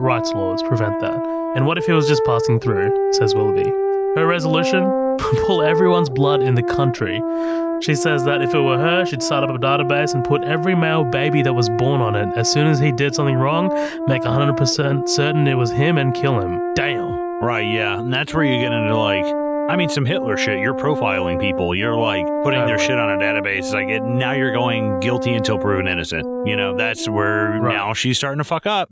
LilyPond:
\new Staff \with { instrumentName = "horn" } { \time 4/4 \tempo 4 = 69 e'2 a'4 g'4~ | g'4 c'4 a'4 g'8 f'8 | e'4 f'4. e'8 f'4~ | f'2. e'8 d'8 |
e'4 f'2.~ | f'4 d'2 c'4~ | c'4 d'2 c'4~ | c'2 b4 e'4 | }